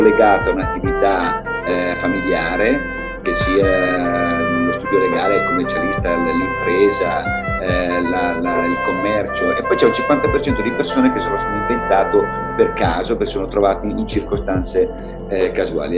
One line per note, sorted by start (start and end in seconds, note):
0.00 0.59 A#4
0.61 0.81 A4
0.84 1.21 G4
1.21 1.41 A4
1.45 1.62 A#4
1.62 3.23 C5
3.24 3.61 D5
3.61 4.01 D#5
4.02 4.83 D5
4.83 5.22 C5
5.22 5.63 E5
5.64 6.04 D5
6.06 7.23 C5
7.23 7.42 F5
7.42 7.63 E5
7.65 7.85 D5
7.89 8.03 C5
8.03 8.44 B4
8.44 9.24 C5
9.27 9.63 D5
9.63 10.44 C5
10.47 10.87 B4
10.89 12.90 A4